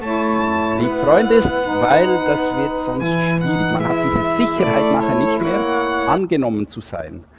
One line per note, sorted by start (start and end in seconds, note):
0.00 0.80 A3
0.00 1.62 E4
0.00 0.81 C#5
0.00 0.81 A5
0.81 3.00 B3
0.81 4.60 B4
0.81 2.99 F#5
1.62 2.99 D#4
2.99 3.78 E3
2.99 3.39 E4
2.99 3.39 G#5
3.40 3.81 D#4
3.40 3.79 F#5
3.78 4.58 G#3
3.78 6.18 E4
3.78 4.58 E5
4.58 5.41 A3
4.58 5.40 A4
4.58 4.99 D5
5.00 5.40 C#5
5.41 6.18 A#3
5.41 6.18 C#5
5.41 6.18 F#5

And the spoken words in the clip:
lieb Freund ist, weil das wird sonst schwierig. Man hat diese Sicherheit nachher nicht mehr, angenommen zu sein.